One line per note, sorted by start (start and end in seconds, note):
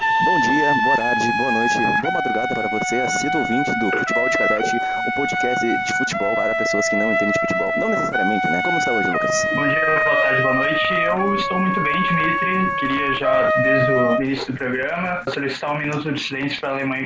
0.00 0.99 A5
0.99 2.01 G#5
2.03 4.06 F#5
4.06 4.57 E5
4.58 6.11 F#5
6.12 8.12 E5
8.12 9.13 F#5
9.13 11.16 D#5
11.17 13.21 C#5
13.22 14.24 D#5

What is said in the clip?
Bom dia, boa tarde, boa noite, boa madrugada para você, assíduo ouvinte do Futebol de Carpete, um podcast de futebol para pessoas que não entendem de futebol. Não necessariamente, né? Como está hoje, Lucas? Bom dia, boa tarde, boa noite. Eu estou muito bem, Dimitri. Queria já, desde o início do programa, solicitar um minuto de silêncio para a Alemanha